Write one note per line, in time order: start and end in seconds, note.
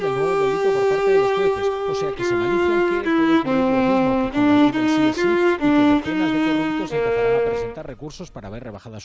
0.00 2.14 G4
2.18 3.04 F4
3.04 3.45 E4
3.45 4.31 C4
4.33 4.73 D4
4.73 5.15 D#4
5.16 5.59 F4
5.59 6.02 D4
6.04 6.89 D#4
6.89 7.75 A#3